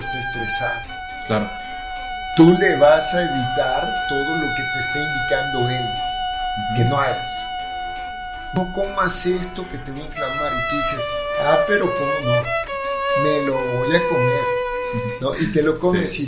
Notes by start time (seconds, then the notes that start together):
0.00 G5
0.88 F#5
10.14 E5
10.97 D5
11.83 C#5
12.22 D5
12.44 E5
12.67 C#5
13.52 B4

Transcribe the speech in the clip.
esté estresado. Claro. Tú le vas a evitar todo lo que te esté indicando él, que no hagas. No comas esto que te va a inflamar y tú dices, ah, pero ¿cómo no? Me lo voy a comer. ¿no? Y te lo comes y